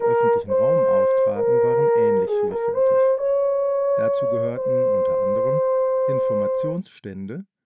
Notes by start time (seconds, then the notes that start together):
0.00 A#4
0.48 C5
1.36 A#4
2.27 G#4
2.51 A#4
2.74 C5
3.18 C#5
4.55 C5